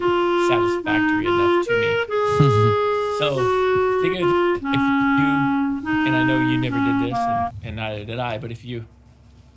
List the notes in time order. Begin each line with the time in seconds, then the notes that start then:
0.00 F4
0.83 D#4
1.23 F4
1.65 A#4
2.08 G#4
3.34 F#4
4.18 F4
4.60 C#4
5.82 D#4
6.67 C#4
7.08 A#3